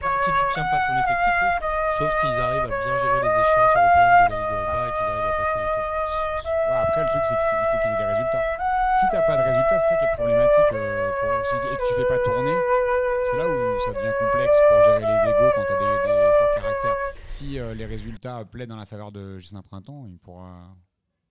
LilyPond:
\new Staff \with { instrumentName = "flute" } { \time 4/4 \tempo 4 = 112 cis''4 fis''4 f''4 dis''4~ | dis''4 cis''4 dis''4 f''4 | dis''1 | e''1 |
fis''4 e''2 d''4 | cis''2 b'2~ | b'2 cis''4 d''4 | e''8 d''8 cis''4 d''4 cis''4 | }